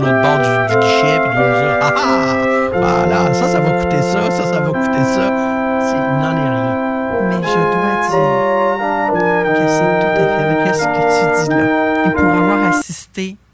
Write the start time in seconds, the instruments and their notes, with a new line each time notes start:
0.00 tuba C4, trombone G4, horn E5, trumpet G5
0.35 tuba B3
0.68 tuba A3, trombone C4, trumpet F5
1.36 tuba B3, trombone G4, horn D5
2.01 tuba C4, horn C5, trumpet E5
2.71 tuba F3, trombone A4, trumpet F5
4.72 tuba C4, trombone E4, trumpet G5
7.10 tuba A#3
7.41 tuba G#3, trombone F4, trumpet G#5
8.08 tuba G3, horn C#5, trumpet A#5
8.78 trombone D4, horn F5
9.08 tuba F3, horn A#4, trumpet G#5
9.44 tuba D#3, trombone D#4, trumpet G5
9.79 tuba F3
10.14 tuba G3
10.44 tuba D#3
10.78 tuba A#3, trombone D4, trumpet F5
11.45 tuba D#4, trombone D#4, trumpet G5
12.13 tuba D4, trombone F4, trumpet F5